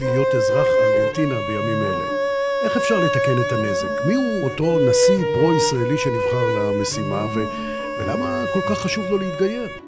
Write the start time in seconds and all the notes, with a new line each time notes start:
0.00 C5
1.13 C#5
4.63 B4
5.19 A#4
5.75 B4
6.91 C#5